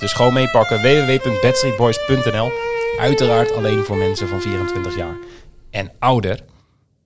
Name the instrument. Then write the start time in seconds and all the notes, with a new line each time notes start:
violin
0.00 E5
0.60 F5
1.19 C5
1.81 D5
2.41 A#4
3.00 A4
3.59 G4
3.92 A4
4.17 F4